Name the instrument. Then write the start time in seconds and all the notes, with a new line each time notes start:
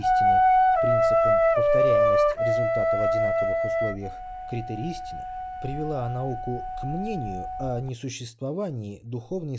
flute
0.00 F#5
0.76 E5
1.54 D5
2.36 E5
3.94 F#5